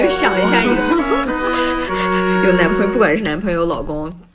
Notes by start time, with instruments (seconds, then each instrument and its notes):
0.00 cello A#3, clarinet F#4, oboe C#5 F#5
0.32 cello F#3, oboe A#4
0.47 clarinet E4
0.65 cello G#3, clarinet D#4, oboe B4
0.93 cello A#3, clarinet C#4, oboe C#5 E5
1.26 cello B3, clarinet D#4, oboe B4 D#5
1.42 clarinet E4
1.86 cello F#3, clarinet F#4, oboe A#4 C#5